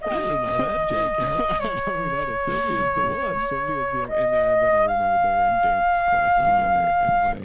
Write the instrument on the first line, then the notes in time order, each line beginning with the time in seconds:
flute
0.00 D#5
1.60 C#5
4.08 D#5
4.87 F5